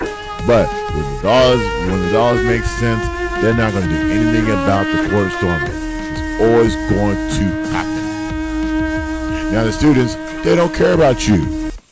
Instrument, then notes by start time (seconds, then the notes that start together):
cello
0.03 G#4
1.25 A#4
1.90 G#4
2.22 F#4
2.55 F4
3.81 D#4
4.44 C#4
4.74 D#4
5.06 F4
5.70 D#4